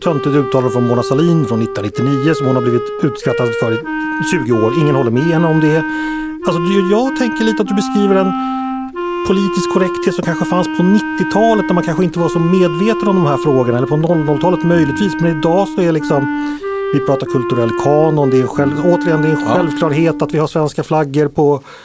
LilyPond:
\new Staff \with { instrumentName = "clarinet" } { \time 4/4 \tempo 4 = 94 g'2. gis'4~ | gis'4 ais'4 dis'4 f'4 | dis'2 f'4 dis'4 | c'2 f'2 |
dis'2. f'4~ | f'2 dis'2~ | dis'4 d'4 g'4 f'4~ | f'8 g'8 d'2. | }